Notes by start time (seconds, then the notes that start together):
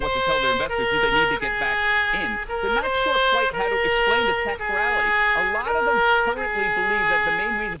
0.00 C5
0.69 A#4
1.40 G#4
2.48 A#4
2.82 C5
3.52 A#4
4.59 G#4
5.65 A#4
6.36 G#4